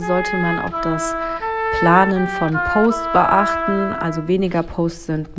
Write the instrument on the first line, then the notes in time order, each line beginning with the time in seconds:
oboe
0.00 G#4
0.71 E4
1.40 A4
2.15 G4
2.52 F4
2.88 E4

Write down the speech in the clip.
sollte man auch das Planen von Posts beachten. Also weniger Posts sind